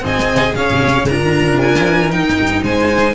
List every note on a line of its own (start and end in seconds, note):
0.00 0.52 C4
0.00 1.06 G#4
0.00 0.56 D#5
0.06 0.54 G#5
0.54 1.08 C#4
0.54 1.07 C#5
0.54 1.06 F5
1.07 2.10 D4
1.07 2.12 F4
1.07 2.62 A#4
1.07 1.59 A#5
1.61 2.11 G#5
2.10 2.62 D#4
2.10 3.13 D#4
2.10 2.63 G5
2.63 3.13 G#3
2.63 3.13 C5
2.63 3.13 G#5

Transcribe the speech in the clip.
a vida num momento,